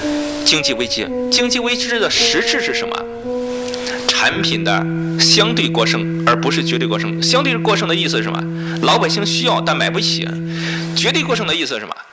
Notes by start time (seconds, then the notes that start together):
0.00 D4
0.53 C#4
1.07 B3
2.17 A#3
3.22 B3
4.31 E3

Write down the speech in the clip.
经济危机。经济危机的实质是什么？产品的相对过剩，而不是绝对过剩。相对过剩的意思是什么？老百姓需要但买不起。绝对过剩的意思是什么？